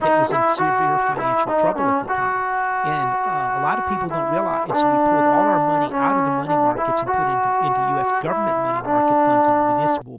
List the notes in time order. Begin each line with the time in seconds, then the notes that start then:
0.00 D#4
0.31 E4
0.58 F#4
1.18 E4
1.47 D#4
1.75 C#4
2.08 F#4
4.09 E4
4.72 D4
5.90 C#4
6.46 D4
6.77 E4
7.06 F#4
8.25 E4
8.84 D4